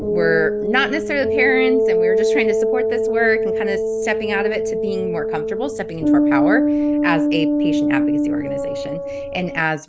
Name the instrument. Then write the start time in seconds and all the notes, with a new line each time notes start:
tuba
0.00 G#3
1.20 A3
6.02 D4
8.40 C#4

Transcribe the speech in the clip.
were not necessarily parents and we were just trying to support this work and kind of stepping out of it to being more comfortable, stepping into our power as a patient advocacy organization and as